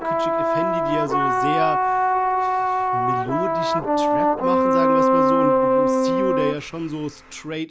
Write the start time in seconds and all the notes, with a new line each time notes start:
0.00 E4
1.11 F#4
3.28 E4
3.83 D4
4.39 C4